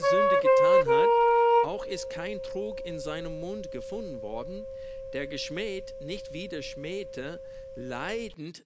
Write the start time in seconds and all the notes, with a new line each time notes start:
0.00 C#5
0.42 C5
0.85 A#4
1.66 C5